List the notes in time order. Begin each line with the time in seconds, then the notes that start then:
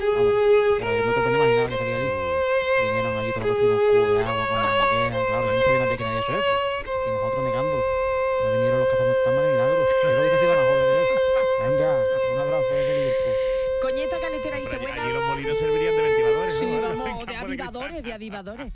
0.00 G#4
0.81 A#4
1.69 C5
3.41 G#4
4.25 C#5
5.11 C5
5.98 C#5
6.85 C5
14.96 A#4
15.42 A4